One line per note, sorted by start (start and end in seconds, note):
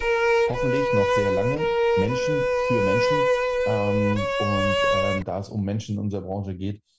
0.00 0.50 A#4
0.53 1.56 B4
1.56 2.07 A#4
2.07 4.16 B4
4.16 5.20 C#5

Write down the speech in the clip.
hoffentlich noch sehr lange Menschen für Menschen. Ähm, und ähm, da es um Menschen in unserer Branche geht,